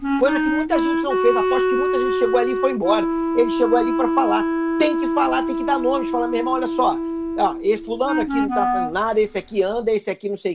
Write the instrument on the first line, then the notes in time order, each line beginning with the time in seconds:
clarinet
0.00 C#4
0.24 D#4
0.67 E4
1.07 F#4
2.80 E4
8.04 D#4
8.26 C#4
8.47 B3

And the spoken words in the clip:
Coisa que muita gente não fez. Aposto que muita gente chegou ali e foi embora. Ele chegou ali para falar. Tem que falar, tem que dar nomes. Falar, meu irmão, olha só. Ó, esse fulano aqui não tá fazendo nada, esse aqui anda, esse aqui não sei